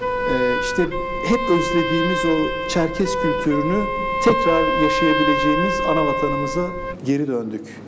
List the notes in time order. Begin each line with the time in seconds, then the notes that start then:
0.00 B4
0.90 C5
3.03 B4
3.49 C5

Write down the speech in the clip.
E, işte hep özlediğimiz o Çerkes kültürünü tekrar yaşayabileceğimiz ana vatanımıza geri döndük.